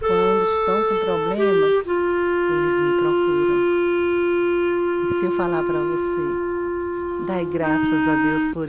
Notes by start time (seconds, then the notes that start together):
0.01 A4
1.37 G4
1.85 F4
7.62 D#4